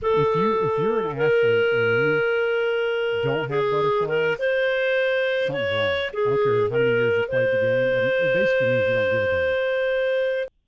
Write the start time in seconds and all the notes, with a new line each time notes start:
0.02 A4
1.17 A#4
3.49 G#4
4.08 A#4
4.38 C5
5.52 C#5
6.13 G#4
6.70 A#4
7.28 C5